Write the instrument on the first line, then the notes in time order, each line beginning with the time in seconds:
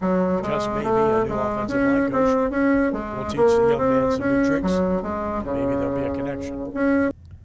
bassoon
0.01 F#3
0.42 G#3
0.83 A3
1.28 G#3
1.68 C#4
2.12 C4
2.50 C#4
2.92 G#3
3.36 A#3
3.77 C4
4.18 C#4
4.62 F#3
5.02 G#3
5.43 C#3
6.73 C#4